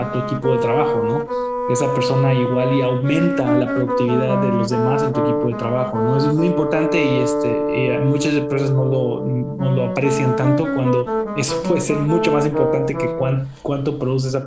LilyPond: \new Staff \with { instrumentName = "bassoon" } { \time 4/4 \tempo 4 = 144 gis4 ais2 b4~ | b2.~ b16 cis'8.~ | cis'16 d'8 cis'8 b8 a8 g4 a8.~ | a16 d4 gis4 a4 d8.~ |
d1~ | d2. fis4 | a4 d'8 cis'8 b8 a8 gis8 e8 | fis8 gis8 a4 dis4 e4 | }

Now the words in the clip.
a tu equipo de trabajo, ¿no? Esa persona igual y aumenta la productividad de los demás en tu equipo de trabajo, ¿no? Eso es muy importante y, este, y muchas empresas no lo, no lo aprecian tanto cuando eso puede ser mucho más importante que cuánto produce esa